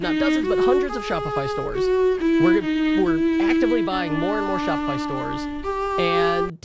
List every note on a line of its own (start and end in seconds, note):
0.02 0.43 D#4
0.43 0.86 F#4
0.88 1.74 G#4
1.74 2.18 F#4
2.20 2.61 E4
2.61 3.04 D#4
3.04 3.90 E4
3.90 5.63 D4
5.63 6.50 G4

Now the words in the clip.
not dozens, but hundreds of Shopify stores. We're, we're actively buying more and more Shopify stores. And